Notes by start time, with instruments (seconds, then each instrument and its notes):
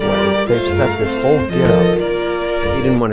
0.00 cello G3, viola G4, violin A#4 D5
0.45 viola F4, violin C5 F5
0.52 cello A3
0.74 violin A#4
0.99 viola C4, violin C5
1.48 cello F3, viola F4, violin A4 D#5
1.99 cello A#3, violin A#4 D5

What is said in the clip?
way. They've set this whole get up. So you didn't want